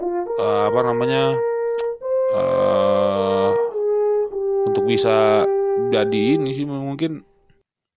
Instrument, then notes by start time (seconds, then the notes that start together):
horn
0.00 F4
0.26 A#4
2.01 C5
3.15 A#4
3.71 G#4
4.31 G4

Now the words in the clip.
uh, apa namanya uh, untuk bisa jadi ini sih mungkin